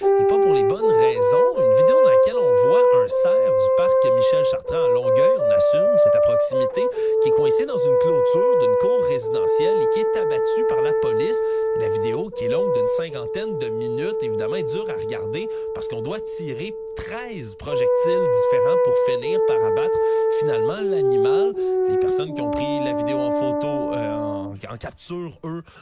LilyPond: \new Staff \with { instrumentName = "horn" } { \time 4/4 \tempo 4 = 78 g'4 a'8 b'8 c''4 b'4 | c''2 b'8 c''8 d''4~ | d''8 c''16 b'16 a'4 b'2 | a'1 |
b'4 a'2.~ | a'2. b'4~ | b'4 a'2 g'4 | fis'4 d'2. | }